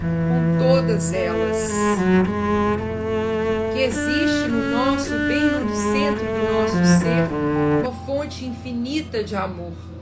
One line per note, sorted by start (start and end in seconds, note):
0.01 1.13 E3
1.13 1.69 A3
1.69 1.97 G#3
1.97 2.25 F#3
2.25 2.78 G#3
2.78 3.90 A3
3.94 4.49 D4
4.49 5.05 C#4
5.07 5.61 D4
5.61 6.16 G#3
6.16 6.72 A3
6.72 7.00 F3
7.02 7.29 E3
7.29 7.85 D3